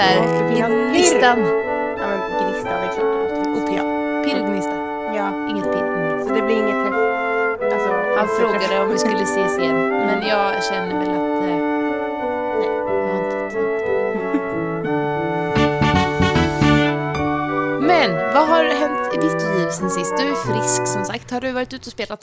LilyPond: <<
  \new Staff \with { instrumentName = "trumpet" } { \time 4/4 \tempo 4 = 91 e''2. a''4 | g''8 fis''2.~ fis''8~ | fis''8 d''4 e''4 f''4 e''8 | d''8 c''4 d''4 e''8 f''8 g''8~ |
g''8 fis''2. e''8~ | e''2~ e''8 fis''4.~ | fis''2. e''4 | d''8 cis''8 d''4 cis''4 b'4 | }
  \new Staff \with { instrumentName = "horn" } { \time 4/4 gis'4 a'2.~ | a'1~ | a'8 g'2 a'4 b'8~ | b'8 a'4. g'4. a'8~ |
a'2~ a'8 b'4.~ | b'8 a'2.~ a'8~ | a'2~ a'8 b'8 cis''4 | b'2 ais'4 fis'4 | }
  \new Staff \with { instrumentName = "trombone" } { \time 4/4 b4 cis'8 b8 cis'8 d'8 e'8 d'8 | e'8 cis'8 d'2.~ | d'4. c'2 b8~ | b8 e'4 d'4 c'8 d'8 e'8~ |
e'8 d'2.~ d'8~ | d'8 cis'8 b8 cis'4 d'4.~ | d'4. e'8 fis'8 g'4 fis'8~ | fis'4 g'8 e'8 cis'8 d'16 e'16 d'4 | }
  \new Staff \with { instrumentName = "tuba" } { \time 4/4 e4 a8 gis8 a8 b8 cis'8 b8 | cis'8 a8 d'2.~ | d'8 b4 c'4 a4 gis8~ | gis8 a4 b4 c'4 cis'8~ |
cis'8 d'4. cis'8 b8 a8 g8~ | g8 a8 g8 fis8 e8 d8 e8 d8~ | d2 d'4 ais4 | b4 e4 fis4 b,4 | }
>>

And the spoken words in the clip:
där finnas pirr. gnistan. Ja, men gnistan är klart det måste finnas. Och pirr. Ja. Pirr och gnista. ja. Inget pirr, ingen gnista. Så det blir inget träff... Alltså, Han frågade om vi skulle ses igen. Men jag känner väl att eh, Nej. jag har inte tid. Men vad har hänt i ditt liv sen sist? Du är frisk som sagt. Har du varit ute och spelat